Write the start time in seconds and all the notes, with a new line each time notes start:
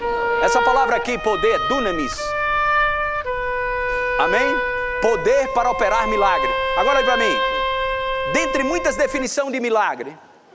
0.00 A#4
1.06 D#5
2.17 D5
3.24 B4
5.43 C5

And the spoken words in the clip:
essa palavra aqui, poder, é dunamis. Amém? Poder para operar milagre. Agora olhe para mim. Dentre muitas definições de milagre,